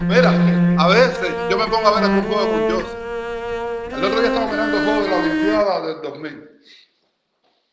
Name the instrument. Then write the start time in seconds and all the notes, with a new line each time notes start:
cello
0.00 F3
1.11 A#3
1.68 A3
1.95 G3
2.23 A3
2.81 A#3
3.90 C4
4.50 D4
5.04 D#4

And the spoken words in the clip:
Mira, a veces yo me pongo a ver algún juego con Joseph. El otro día estaba mirando el juego de la Olimpiada del 2000.